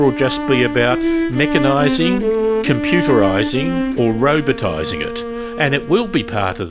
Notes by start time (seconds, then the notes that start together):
0.00 D4
0.88 E4
1.33 D4
1.76 C4
1.99 B3
2.20 A3
2.64 D4
3.52 C4
3.98 A#3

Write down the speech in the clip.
will just be about mechanizing, computerizing, or robotizing it and it will be part of